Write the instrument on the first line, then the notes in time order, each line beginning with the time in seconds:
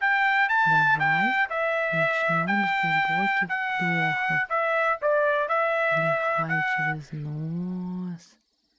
trumpet
0.00 G5
0.49 A5
0.99 G5
1.49 E5
2.47 G5
3.48 F#5
4.49 E5
5.02 D5
5.48 E5
6.48 F#5